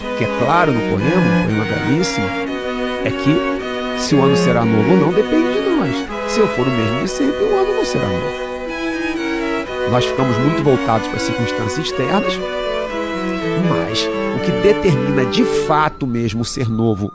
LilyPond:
<<
  \new Staff \with { instrumentName = "violin" } { \time 4/4 \tempo 4 = 121 dis''2 gis''4 fis''4 | f''4 dis''4~ dis''16 cis''4 dis''8.~ | dis''16 cis''4 ais'4 dis''4. e''16 | fis''16 e''2 dis''4.~ dis''16~ |
dis''4. gis''4 fis''8 e''8 dis''8~ | dis''8 e''4 fis''2~ fis''8 | cis''4 d''4 e''4. d''8 | cis''4 d''4 b'4 a'4 | }
  \new Staff \with { instrumentName = "violin" } { \time 4/4 b'4 ais'4 b'4 ais'4~ | ais'4 fis'2.~ | fis'16 gis'4 fis'2~ fis'8.~ | fis'16 b'4 cis''4 b'4.~ b'16~ |
b'2~ b'8 ais'4 b'8~ | b'4. cis''8 b'2 | cis''4 b'2 a'8 gis'8 | a'2~ a'8 g'4 fis'8 | }
  \new Staff \with { instrumentName = "viola" } { \time 4/4 b8 cis'8 dis'4 d'4 dis'4 | cis'4~ cis'16 b8. cis'4~ cis'16 b8.~ | b16 gis4 cis'4 b4 cis'8.~ | cis'16 gis'4 fis'2~ fis'8.~ |
fis'4. e'2 fis'8~ | fis'8 gis'8 e'8 cis'8 d'8 e'8 fis'4~ | fis'2 e'2~ | e'4 d'2. | }
  \new Staff \with { instrumentName = "cello" } { \time 4/4 gis4. fis8 f4 dis4 | ais4 b4~ b16 ais4 b8.~ | b16 f4 fis4 b4 ais8.~ | ais16 gis4 ais4 b4.~ b16~ |
b4. e'8 dis'8 cis'4 b8 | a8 gis4 ais8 b8 cis'8 d'8 b8 | ais8 fis8 b8 a8 gis8 fis8 e4 | a8 g8 fis8 d8 g4 d4 | }
>>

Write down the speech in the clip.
que é claro no poema, um poema belíssimo, é que se o ano será novo ou não depende de nós. Se eu for o mesmo de sempre, o ano não será novo. Nós ficamos muito voltados para as circunstâncias externas, mas o que determina de fato mesmo ser novo